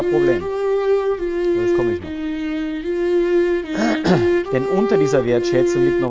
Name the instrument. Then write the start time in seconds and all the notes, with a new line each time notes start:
viola
0.00 F4
0.40 G4
1.18 F4
2.03 D#4
2.83 F4
3.63 D#4
4.06 F4
4.44 G4
5.29 F4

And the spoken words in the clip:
ein Problem. Aber das komme ich noch. Denn unter dieser Wertschätzung liegt noch